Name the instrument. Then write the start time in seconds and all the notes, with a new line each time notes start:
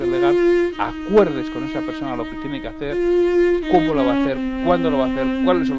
viola
0.01 F4
0.72 D#4
2.89 F4
3.62 D#4
3.93 C#4
4.34 C4